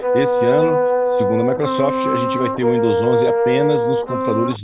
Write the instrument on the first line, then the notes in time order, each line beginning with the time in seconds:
trombone
0.00 B3
1.60 C4
2.59 A#3
4.06 C4